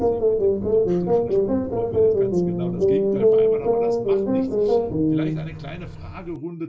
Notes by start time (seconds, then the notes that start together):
0.00 A#3
0.19 A3
0.39 G3
0.64 A3
0.85 F3
1.06 A#3
1.28 G3
1.48 C4
1.71 A#3
1.92 A3
2.14 G3
2.31 F3
2.79 G3
3.19 A3
3.64 A#3
4.04 G3
4.26 C4
4.50 G#3
4.68 A#3
4.90 D#3